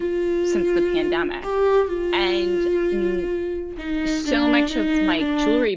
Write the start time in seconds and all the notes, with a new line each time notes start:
0.00 F4
1.42 G4
1.88 F4
3.77 D#4
4.25 D4
4.70 D#4
5.19 D4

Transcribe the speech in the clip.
since the pandemic. And so much of my jewelry